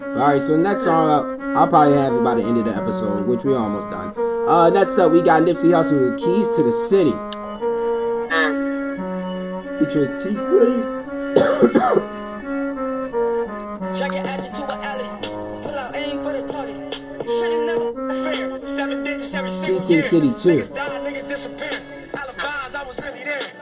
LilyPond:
\new Staff \with { instrumentName = "bassoon" } { \time 4/4 \tempo 4 = 87 cis'4 c'4 cis'8 c'8 ais8 gis8 | fis4 gis4 ais4 c'4 | cis'4 ais4 gis4 ais4 | cis'4 fis4 cis'4 c'4 |
cis'4 gis4 cis'8 c'8 ais8 gis8 | fis4 gis4 gis,4 cis4~ | cis4 ais4 c'4 cis'4 | fis4 gis4 cis2 | }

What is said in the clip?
But all right, so next song up, I'll probably have it by the end of the episode, which we almost done. Uh, next up, we got Nipsey Hussle with "Keys to the City," Mm. featuring T. Ray. Drag your ass into an alley. Pull out aim for the tardy. Should've never been fair. Seven digits every single Peace year. city, too. Niggas die, niggas disappear. Alibis, I was really there.